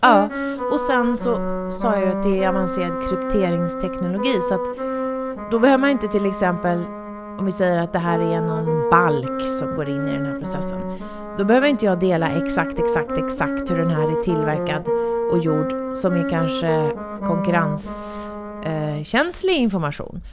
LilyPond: \new Staff \with { instrumentName = "bassoon" } { \time 4/4 \tempo 4 = 101 d'8 cis'8 b4 fis4 g4 | c'2. b4 | c'4 gis2.~ | gis4. a4 ais4 c'8~ |
c'8 cis'4 fis4 gis4.~ | gis8 cis'4 ais8 c'8 cis'8 c'8 ais8 | a8 f8 ais4 c'4 cis'8 c'8 | ais8 gis8 g4 gis2 | }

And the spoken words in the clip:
Ja, och sen så sa jag ju att det är avancerad krypteringsteknologi. Så att då behöver man inte till exempel, om vi säger att det här är någon balk som går in i den här processen. Då behöver inte jag dela exakt, exakt, exakt hur den här är tillverkad och gjord som är kanske konkurrenskänslig eh, information.